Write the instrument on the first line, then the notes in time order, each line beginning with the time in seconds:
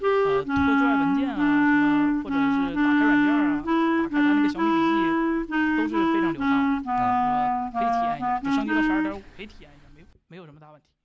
clarinet
0.00 G4
0.44 C#4
1.34 D4
2.25 C#4
2.72 D4
3.63 E4
4.09 D4
4.54 E4
5.48 D#4
5.89 E4
6.36 C#4
6.84 B3
7.71 A#3
8.17 B3
8.40 C#4
8.64 D#4